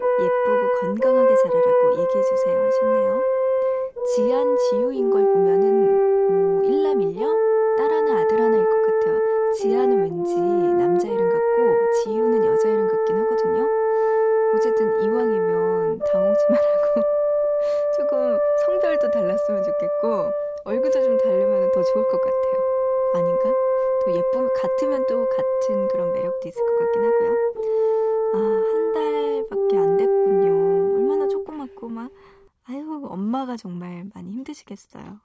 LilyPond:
\new Staff \with { instrumentName = "horn" } { \time 4/4 \tempo 4 = 61 b'4 c''8 b'8 c''2 | b'4 g'2~ g'16 a'8.~ | a'4.~ a'16 g'8 f'4 ais'8.~ | ais'16 a'2.~ a'8.~ |
a'16 d''2.~ d''8.~ | d''4 c''2.~ | c''2. ais'4 | a'2 g'2 | }